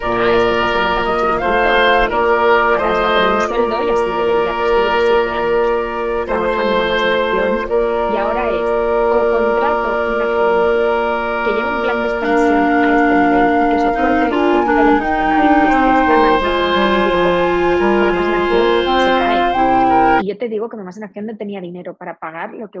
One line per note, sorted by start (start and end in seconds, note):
0.00 0.72 A#2
0.00 12.21 F4
0.00 1.36 A#4
0.00 1.04 D5
0.72 1.42 A#3
1.04 1.37 D#5
1.37 2.10 A3
1.37 2.09 C5
1.37 2.07 F5
2.09 2.78 A#3
2.09 2.77 A#4
2.09 2.78 D5
2.77 3.48 A3
2.77 3.47 C5
2.77 3.47 D#5
3.47 6.26 A#3
3.47 6.26 A#4
3.47 6.26 D5
6.26 7.66 A3
6.26 7.66 C5
6.26 7.68 C5
7.68 13.95 A#3
7.68 15.67 A#4
7.68 12.21 D5
12.21 13.94 D4
12.21 14.31 F5
13.94 14.28 C4
13.94 14.28 D#4
14.28 14.63 D4
14.28 14.65 F4
14.28 15.01 G#5
14.66 14.98 A#3
14.66 14.99 D4
14.98 15.32 D#4
14.98 16.39 D#4
14.98 16.41 G5
15.36 15.71 D4
15.67 16.05 C4
15.67 17.77 C5
16.05 16.39 A#3
16.39 16.74 G#3
16.39 19.55 F4
16.39 18.85 G#5
16.74 17.08 G3
17.10 17.79 F3
17.78 18.13 G3
17.78 18.12 A#4
18.12 18.48 G#3
18.12 19.86 C5
18.48 18.83 A#3
18.85 19.53 C4
18.85 19.20 G5
19.20 19.52 F5
19.52 20.22 C3
19.52 20.22 E4
19.52 20.22 G5
19.88 20.22 A#4